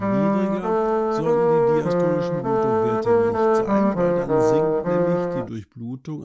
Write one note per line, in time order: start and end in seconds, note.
0.00 0.60 G3
0.62 1.23 A3
1.23 1.83 A#3
1.83 2.42 F3
2.42 3.03 A3
3.03 3.32 A#3
3.32 3.62 A3
3.66 3.94 G3
3.94 4.25 F3
4.27 4.83 D#3
4.83 5.44 F3